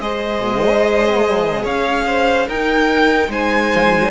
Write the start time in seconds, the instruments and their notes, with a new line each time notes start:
0.00 cello G#3, viola G#4, violin C5 D#5
1.62 cello C#4, violin C#5 F5
2.06 violin C5
2.47 cello D#4, viola D#4, violin A#4 G5
3.28 cello G#3, violin C5 G#5